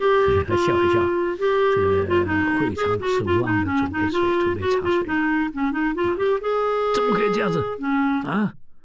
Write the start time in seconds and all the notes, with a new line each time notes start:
0.00 G4
0.47 F4
1.38 G4
2.07 F4
2.25 D#4
2.75 G#4
2.99 F#4
3.24 F4
3.43 D#4
3.65 C#4
3.90 D#4
4.11 F4
4.58 F#4
4.82 F4
5.04 D#4
5.53 C#4
5.71 D#4
5.95 F4
6.16 G4
6.41 G#4
7.78 C#4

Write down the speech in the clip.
他笑一笑，这个会场是忘了准备水，准备茶水了，啊，怎么可以这样子啊？